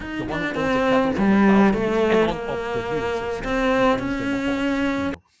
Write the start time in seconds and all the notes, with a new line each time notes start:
0.00 D#4
0.31 D4
0.55 C4
1.17 G3
1.73 A3
2.29 A#3
3.44 C4
3.98 C#4